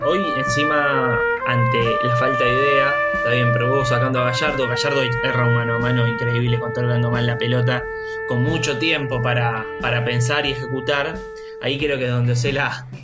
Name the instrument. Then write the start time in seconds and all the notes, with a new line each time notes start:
trumpet
0.00 D5
0.92 A#4
1.40 C5
1.84 D5
4.15 C5
4.60 A#4
6.44 A4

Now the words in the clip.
Hoy encima, ante la falta de idea, está bien, pero vos sacando a Gallardo, Gallardo erra un mano a mano increíble controlando mal la pelota, con mucho tiempo para, para pensar y ejecutar. Ahí creo que donde Ocela